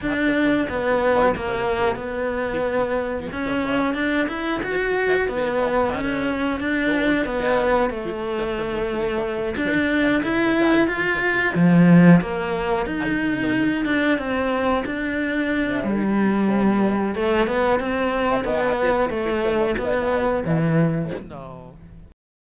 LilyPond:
\new Staff \with { instrumentName = "cello" } { \time 4/4 \tempo 4 = 91 d'4 b4 ais4 b4~ | b4 cis'4 d'8 e'8 fis'4 | b4 cis'4 d'4 b4 | a2~ a8 d'4 e'8~ |
e'8 f'4 f4 ais4 dis'8~ | dis'4 d'8 c'4 d'4. | g2 a8 b8 c'4 | b4 a4 b4 e4 | }